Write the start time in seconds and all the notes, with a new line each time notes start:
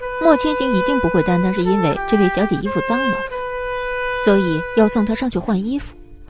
0.00 B4
1.65 A4
1.95 G4
2.65 C5
3.30 B4